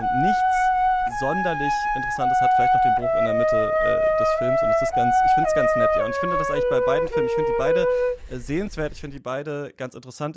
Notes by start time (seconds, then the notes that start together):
0.00 F#5
1.09 G#5
2.17 F#5
3.01 E5
3.27 D#5
4.35 E5
4.90 F#5
5.44 D#5
5.99 C#5
6.53 B4
7.11 A#4
7.62 B4